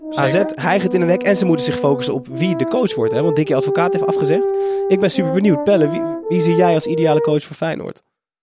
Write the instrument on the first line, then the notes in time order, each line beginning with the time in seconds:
horn
0.00 D#4
0.60 B3
2.29 E4
2.87 A4
3.43 G4
5.11 C4
5.41 D4
5.68 E4
6.22 A4
6.81 A#4